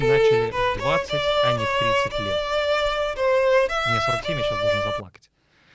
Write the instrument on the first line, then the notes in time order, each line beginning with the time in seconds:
violin
0.00 A4
0.51 B4
0.79 C#5
1.09 D5
1.57 C#5
2.10 D5
3.16 C5
3.68 E5
4.23 D5